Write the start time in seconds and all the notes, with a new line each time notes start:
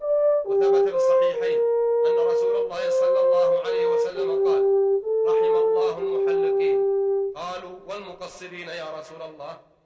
0.00 D5
0.45 G4
0.91 C5
1.33 A#4
2.73 C5
3.64 A#4
4.14 G4
5.02 A4
5.97 G4